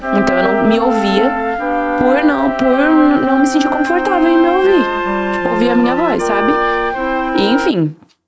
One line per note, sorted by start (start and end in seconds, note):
0.00 0.38 C4
0.00 1.57 C4
0.00 0.78 G4
0.00 0.77 E5
0.40 0.79 A#3
0.77 1.57 A3
0.77 1.56 A4
0.77 2.31 F5
1.57 2.34 B3
1.57 2.33 D4
1.57 3.85 G4
2.33 3.48 C4
2.33 4.62 C4
2.33 2.72 E5
2.72 3.10 C5
3.10 4.63 G5
3.48 3.87 D4
3.85 4.63 D#4
3.85 5.77 C5
4.62 5.01 G#3
4.62 6.93 F4
4.62 6.17 A5
5.04 5.40 G3
5.40 6.17 F3
5.82 5.95 D5
5.95 6.14 E5
6.17 6.94 A#3
6.17 6.93 D5
6.17 7.71 G5
6.93 7.71 C4
6.93 7.71 E4
6.93 7.31 C5
7.33 7.71 A#4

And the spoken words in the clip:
Então eu não me ouvia por não, por não me sentir confortável em me ouvir. Tipo, ouvir a minha voz, sabe? E enfim,